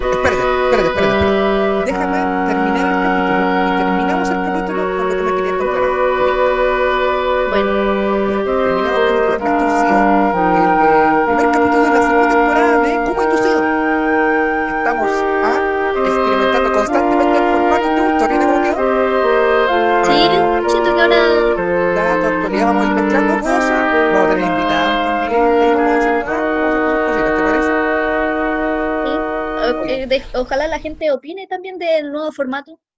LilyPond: <<
  \new Staff \with { instrumentName = "flute" } { \time 4/4 \tempo 4 = 64 dis''4 e''4 fis''2~ | fis''4 cis''4 d''2~ | d''4 dis''4 f''4 g''4 | f''2 g''2~ |
g''4 dis''4 f''4 g''4 | dis''4 f''4 d''4 c''4 | ais'4 dis''4 f''2 | dis''1 | }
  \new Staff \with { instrumentName = "oboe" } { \time 4/4 b'2 ais'2~ | ais'2 b'2~ | b'4 c''4 ais'2~ | ais'1~ |
ais'4 c''4 ais'2 | c''2 ais'4 a'4 | ais'8 a'8 g'4 c''4 ais'8 gis'8 | fis'1 | }
  \new Staff \with { instrumentName = "clarinet" } { \time 4/4 fis'4 g'4 cis'2~ | cis'4 fis'2. | g'2 d'4 dis'4 | d'2 dis'2 |
g'2 f'4 dis'8 f'8 | g'4 f'2~ f'8 dis'8 | d'4 dis'2 d'4 | dis'1 | }
  \new Staff \with { instrumentName = "bassoon" } { \time 4/4 b4 g4 fis2~ | fis2 b2 | g4 c'8 ais8 gis8 g8 f8 dis8 | ais2 dis2 |
dis'4 c'4 d'4 dis'8 d'8 | c'8 ais8 a4 ais4 f4 | g4 c'8 ais8 gis4 ais4 | dis1 | }
>>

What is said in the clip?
Espérate, espérate, espérate, espérate. Déjame terminar el capítulo y terminamos el capítulo con lo que me querías contar ahora. ¿Te tinca? Bueno, Ya, terminamos el capítulo. Esto ha sido el eh, primer capítulo de la segunda temporada de Kuma Inducido. Estamos ah, experimentando constantemente en formatos. ¿Te gustó, Rina, cómo quedó? Ahora sí, tenemos siento que ahora datos, actualidad, vamos a ir mezclando cosas, vamos a tener invitados también. Ahí vamos haciendo, ah, vamos haciendo sus cositas, ¿te parece? sí. o- Oye. eh, de- ojalá la gente opine también del nuevo formato.